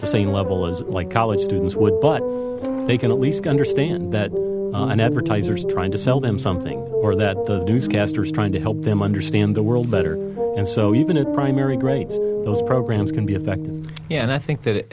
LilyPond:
\new Staff \with { instrumentName = "tuba" } { \time 4/4 \tempo 4 = 139 d'8 cis'8 b4 fis4 g4 | a4 b4 c'4 g4 | a8 g8 f4 g4 c8 d8 | e8 f8 g4 c4 c'8 ais8 |
a4 ais4 dis2~ | dis2. g4 | ais4 dis'4 d'4 c'8 ais8 | gis4 ais4 dis2 | }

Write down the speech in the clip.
the same level as like college students would, but they can at least understand that uh, an advertiser is trying to sell them something, or that the newscaster is trying to help them understand the world better. And so, even at primary grades, those programs can be effective. Yeah, and I think that